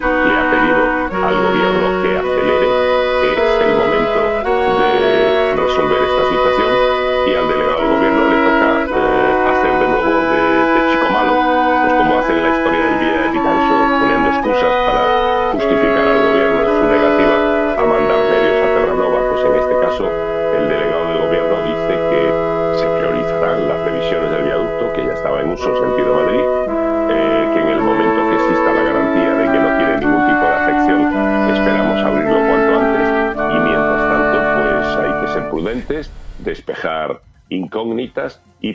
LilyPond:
<<
  \new Staff \with { instrumentName = "flute" } { \time 4/4 \tempo 4 = 54 b'4 cis''4 dis''4 e''4 | fis''8 e''8 dis''2 e''4 | fis''4 gis''4 fis''4 gis''4 | a''8 gis''8 fis''4 e''2~ |
e''4 dis''4 e''2~ | e''2. dis''4 | e''4 cis''4 e''4 fis''4 | e''2 d''2 | }
  \new Staff \with { instrumentName = "oboe" } { \time 4/4 fis'4 ais'4 b'2 | cis''4 b'2 ais'4 | b'1 | cis''4 dis''4 cis''4 b'4 |
cis''4 b'2.~ | b'1~ | b'4 a'4. g'8 fis'4 | b'4 a'8 g'8 fis'2 | }
  \new Staff \with { instrumentName = "clarinet" } { \time 4/4 dis'4 fis'2 gis'4 | fis'2. e'4 | fis'4 e'4 dis'4 e'4~ | e'4 b'8 a'8 gis'2 |
fis'2 gis'2~ | gis'2. fis'4 | e'2. d'4~ | d'4 cis'4 a2 | }
  \new Staff \with { instrumentName = "bassoon" } { \time 4/4 b4 fis4 b4 ais8 gis8 | ais4 b2 cis'4 | dis'4 e'4 b4 e'8 dis'8 | cis'4 b4 cis'4 d'4 |
ais4 b4 e2~ | e2. b4 | gis4 a8 b8 cis'4 d'4 | g4 a4 d2 | }
>>